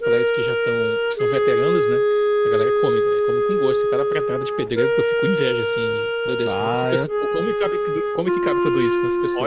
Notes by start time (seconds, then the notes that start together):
0.00 A#4
1.16 G#4
4.74 A#4
7.06 G#4
8.24 F4